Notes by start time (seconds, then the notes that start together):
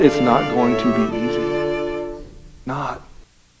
0.00 D3 A4 D5 F5
0.56 A2 C#5 E5
0.84 G4
1.07 F4 A4 D5
1.14 D3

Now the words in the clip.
It's not going to be easy. Not.